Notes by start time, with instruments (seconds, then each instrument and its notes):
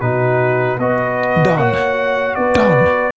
0.00 tuba B2, trombone D#4, horn F#4, trumpet B4
0.77 tuba B3, trombone F#4, horn B4, trumpet D#5
1.55 tuba A#3, horn C#5, trumpet F#5
2.34 tuba B3, horn B4, trumpet D5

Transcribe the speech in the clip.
Done. Done.